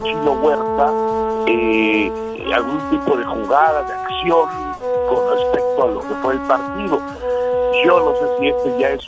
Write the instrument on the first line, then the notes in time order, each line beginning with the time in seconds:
trombone
0.00 A3
2.43 C#4
3.59 F#4
4.78 B3
6.01 C#4
7.18 B3